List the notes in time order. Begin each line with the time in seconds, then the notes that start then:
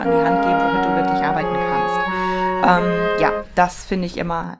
0.00 A#3 C#4 A#4 F5
0.35 G#3
0.70 F#3 F#5
1.36 F3 G#4 C#5 G#5
2.05 F#3 F#4 A#5
2.73 G#3 G#4 C5 D#5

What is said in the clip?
an die Hand geben, womit du wirklich arbeiten kannst. Ähm, ja, das finde ich immer